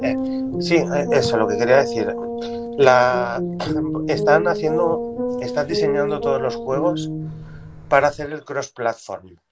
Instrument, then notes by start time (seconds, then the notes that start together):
tuba
0.00 C4
0.53 F3
1.05 A#3
3.11 F#3
3.35 F3
3.65 D#3
4.15 G#3
4.66 A#3
5.16 B3
5.70 G#3
6.20 A#3
6.71 D#3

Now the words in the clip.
eh, sí, eh, eso, lo que quería decir. La, están haciendo, están diseñando todos los juegos para hacer el cross-platform.